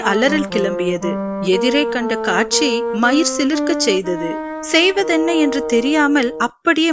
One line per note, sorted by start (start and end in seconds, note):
0.00 0.25 A3
0.25 0.49 G3
0.49 0.99 F3
1.00 1.50 G3
1.50 1.98 A#3
1.98 2.48 A3
2.49 2.99 A#3
3.00 3.50 C4
3.50 4.00 D4
4.03 4.99 D#4
4.99 6.49 D#3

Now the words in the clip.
அலறல் கிளம்பியது. எதிரே கண்ட காட்சி மயிர் சிலிர்க்கச் செய்தது. செய்வதென்ன? என்று தெரியாமல் அப்படியே